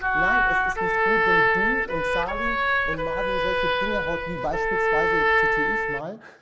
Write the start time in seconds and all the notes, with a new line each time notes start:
0.00 F#4
0.75 A4
1.88 B4
2.27 C#5
2.97 B4
4.51 A4